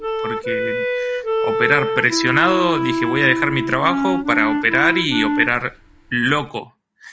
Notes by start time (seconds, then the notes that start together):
0.00 A4
0.43 B4
1.23 A4
2.07 E4
3.81 C#4
4.22 D4
4.66 E4
5.07 D4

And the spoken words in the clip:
porque operar presionado, dije voy a dejar mi trabajo para operar y operar loco.